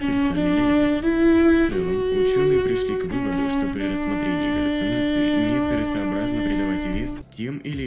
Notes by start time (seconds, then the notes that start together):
0.00 C#4
0.34 D4
1.03 E4
1.71 F#4
3.10 C#4
3.77 D4